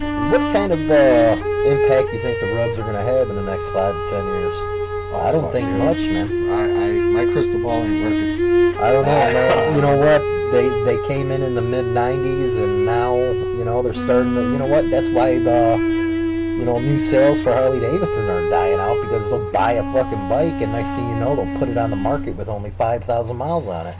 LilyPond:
\new Staff \with { instrumentName = "viola" } { \time 4/4 \tempo 4 = 86 d'4 dis'4 gis'4 ais'4 | gis'1 | cis'8 dis'8 f'2 dis'4 | f'8 gis'8 ais'4 gis'2 |
fis'1 | b4 e'2. | dis'4 gis'2. | cis'1 | }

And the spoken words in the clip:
What kind of uh, impact you think the Rubs are going to have in the next five to ten years? Oh, I don't fuck, think dude. much, man. I, I my crystal ball ain't working. I don't know, man. You know what? They they came in in the mid '90s, and now you know they're starting. to You know what? That's why the you know new sales for Harley Davidson are dying out because they'll buy a fucking bike, and next thing you know, they'll put it on the market with only five thousand miles on it.